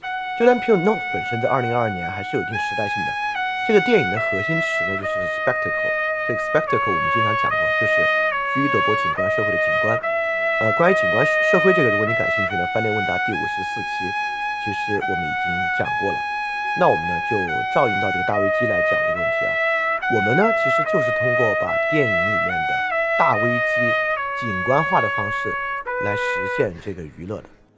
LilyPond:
\new Staff \with { instrumentName = "trumpet" } { \time 4/4 \tempo 4 = 72 fis''2. gis''4 | fis''4 e''4 dis''2 | cis''4 dis''4 cis''4 dis''4 | e''4 dis''4. e''8 fis''4 |
gis''2 fis''4 gis''4~ | gis''4 fis''4 dis''4 e''4 | fis''8 e''8 dis''4 e''4 fis''8 e''8 | dis''4 cis''2 b'4 | }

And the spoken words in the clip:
Jordan Peele Nope 本身在二零二二年还是有一定时代性的。这个电影的核心词呢就是 spectacle。这个 spectacle 我们经常讲过，就是 居于德伯景观社会的景观。呃，关于景观社会这个，如果你感兴趣呢，饭店问答第五十四期，其实我们已经讲过了。那我们呢就照应到这个大危机来讲这个问题啊。我们呢其实就是通过把电影里面的大危机景观化的方式来实现这个娱乐的。